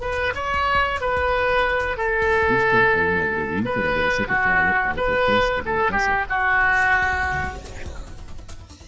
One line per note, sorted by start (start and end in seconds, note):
0.00 0.33 B4
0.35 1.00 C#5
1.00 1.96 B4
1.96 3.61 A4
3.64 4.27 B4
4.27 4.93 F#4
4.96 5.62 B4
5.65 5.92 A4
5.92 6.25 G4
6.29 7.61 F#4